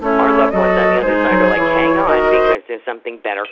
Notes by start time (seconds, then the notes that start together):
0.00 A3 C#4 E4 C#5
0.50 F#3 F#4 A4 D#5
1.00 G#3 D#4 G#4 C5
1.30 F#3
1.55 E3 E4 C#5
2.05 D#3 F#4 A#4 D#5
2.31 C5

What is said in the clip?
our loved ones on the other side are like, hang on because there's something better